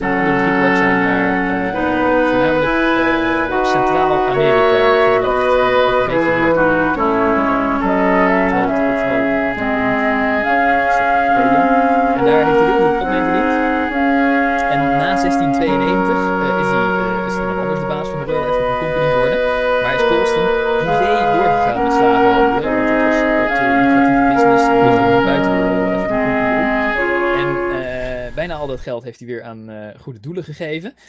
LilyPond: <<
  \new Staff \with { instrumentName = "flute" } { \time 4/4 \tempo 4 = 69 fis''2. gis''4 | fis''4 e''4 dis''4 b'4 | cis''4 dis''8 e''16 fis''16 e''4 dis''4 | f''2 fis''2 |
f''2 cis''2~ | cis''4 dis''2. | f''4 fis''4 dis''4 f''4~ | f''4 dis''2 cis''4 | }
  \new Staff \with { instrumentName = "oboe" } { \time 4/4 a'2 b'2~ | b'4 cis''4 b'4 gis'8 fis'8 | e'4 a'4 gis'2~ | gis'2 ais'4 gis'4~ |
gis'2 ais'2~ | ais'4 b'2.~ | b'4 ais'4 gis'2 | ais'2 gis'2 | }
  \new Staff \with { instrumentName = "clarinet" } { \time 4/4 cis'2 dis'4 e'4 | fis'2. e'8 dis'8 | cis'2. c'4 | cis'2. dis'4 |
cis'2. fis'4~ | fis'1 | gis'4 cis'4 dis'4 cis'4~ | cis'2 c'4 f'4 | }
  \new Staff \with { instrumentName = "bassoon" } { \time 4/4 fis2 b4 e'4 | dis'4 ais4 b4 e4 | a8 gis8 fis4 cis4 gis4 | cis'4 c'4 ais4 c'4 |
cis'4 cis4 fis2~ | fis4 b2 ais4 | gis4 ais4 c'4 cis'4 | ais4 fis4 gis4 cis4 | }
>>